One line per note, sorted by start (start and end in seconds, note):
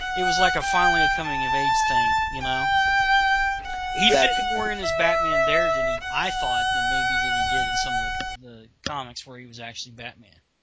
0.00 0.60 F#5
0.60 1.20 G5
1.24 2.40 A5
2.40 3.60 G5
3.64 4.82 F#5
4.82 6.01 E5
6.01 8.36 F#5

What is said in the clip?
it was like a finally a coming of age thing, you know. He That- fit more in his Batman there than he I thought than maybe that he did in some of the the comics where he was actually Batman.